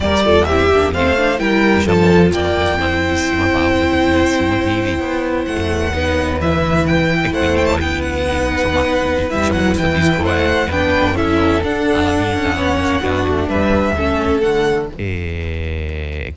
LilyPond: <<
  \new Staff \with { instrumentName = "violin" } { \time 4/4 \tempo 4 = 129 d''4 e''4 f''4 g''4 | a''4 g''2.~ | g''2.~ g''8. fis''16~ | fis''4.~ fis''16 e''4 g''4 fis''16~ |
fis''16 g''16 a''16 g''8 fis''2~ fis''8. | e''8 fis''8 g''4 fis''4 g''4 | e''4 fis''2.~ | fis''4 e''2 fis''4 | }
  \new Staff \with { instrumentName = "violin" } { \time 4/4 ais'8 a'8 g'4 c''4 ais'4 | a'4 d''4 c''2~ | c''1~ | c''8. b'2. c''16~ |
c''8. b'2.~ b'16~ | b'2 c''4 b'4 | a'2. cis''4 | fis'4 b'4 a'2 | }
  \new Staff \with { instrumentName = "viola" } { \time 4/4 g'8 f'8 e'8 d'8 c'8 d'8 e'4 | f'2 e'2~ | e'1~ | e'8. dis'4 e'2~ e'16~ |
e'4.~ e'16 dis'2~ dis'16 | e'2. d'4 | e'4 d'2 cis'4 | d'2 cis'4 a4 | }
  \new Staff \with { instrumentName = "cello" } { \time 4/4 g4 c'8 ais8 a4 g4 | f4 ais4 c'2~ | c'2~ c'8. b4 a16~ | a8. b4 e2 a16~ |
a8. b2.~ b16 | g8 fis8 e4 a4 b4 | cis'4 d'4. cis'8 b8 ais8 | b8 a8 g4 a4 d4 | }
>>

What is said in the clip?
canzoni live, quindi diciamo mi sono preso una lunghissima pausa per diversi motivi. E, e quindi poi insomma diciamo questo disco è, è un ritorno alla vita musicale molto importante e